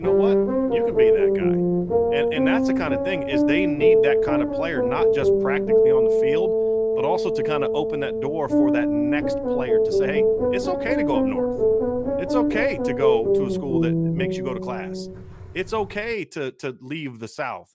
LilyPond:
\new Staff \with { instrumentName = "tuba" } { \time 4/4 \tempo 4 = 127 g4 c'8 ais8 a8 g8 f4 | ais4 c'4 cis'4 d'4 | a4 d'8 cis'8 b8 a8 g4 | a1~ |
a2 d'4. cis'8 | b8 a8 g8 a8 b8 cis'8 d'8 c'8 | b8 a8 b8 cis'8 d'8 cis'8 b8 a8 | g8 fis8 e4 fis2 | }